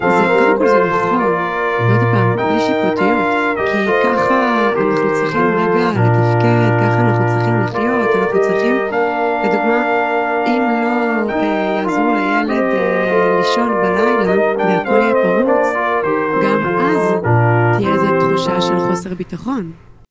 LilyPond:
<<
  \new Staff \with { instrumentName = "trumpet" } { \time 4/4 \tempo 4 = 101 f''4 c''4 d''2 | g''4 f''4 dis''4 d''4 | c''2 ais'2~ | ais'4 d''4 dis''4 f''4~ |
f''2. g''4 | f''4 dis''2 d''4 | dis''8 g''8 f''8 dis''8 d''4 c''4~ | c''4 ais'4 c''4 a'4 | }
  \new Staff \with { instrumentName = "horn" } { \time 4/4 a'8 ais'8 c''8 a'8 ais'2~ | ais'2~ ais'8 c''4 ais'8~ | ais'4 a'4 f'2~ | f'4 ais'2.~ |
ais'1~ | ais'4 c''2 ais'4~ | ais'4 c''4. ais'4. | a'4 f'4 g'4 f'4 | }
  \new Staff \with { instrumentName = "trombone" } { \time 4/4 c'4 f'2. | dis'4 f'4 g'8 f'4. | g'4 f'4 d'2~ | d'4 f'4 g'4 d'4~ |
d'2. dis'4 | f'4 g'4 f'2 | dis'8 d'8 c'4 d'8 f'8 g'8 c'8 | f'8 dis'8 d'4 c'2 | }
  \new Staff \with { instrumentName = "tuba" } { \time 4/4 f8 g8 a8 f8 ais4 ais,4 | dis'4 d'4 g8 a8 ais4 | dis4 f4 ais,2~ | ais,4 ais8 a8 g4 ais4~ |
ais2. dis'4 | d'4 c'8 ais8 a4 ais8 a8 | g4 a4 ais4 dis4 | f4 ais,4 e4 f4 | }
>>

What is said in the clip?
זה, קודם כל זה נכון, זאת הפעם, בלי שיפוטיות. כי ככה אנחנו צריכים רגע לתפקד, ככה אנחנו צריכים לחיות, אנחנו צריכים, לדוגמה, אם לא אה, יעזרו לילד אה, לישון בלילה והכל יהיה פרוץ, גם אז תהיה איזו תחושה של חוסר ביטחון.